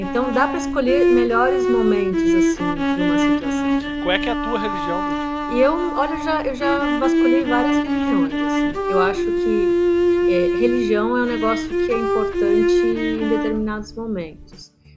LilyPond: \new Staff \with { instrumentName = "viola" } { \time 4/4 \tempo 4 = 141 cis'2 f'4 fis'4~ | fis'4 e'4 d'8 cis'8 d'4 | cis'4 d'2.~ | d'2.~ d'8 e'8 |
d'8 e'4 d'4 cis'4 d'8~ | d'8 g'4 f'2~ f'8~ | f'2~ f'8 dis'4 f'8 | g'4 f'4. dis'8 d'4 | }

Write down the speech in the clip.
Então dá para escolher melhores momentos assim para uma situação. Qual é que é a tua religião, Dude? E eu, olha, eu já, eu já vasculhei várias religiões, assim. Eu acho que é, religião é um negócio que é importante em determinados momentos.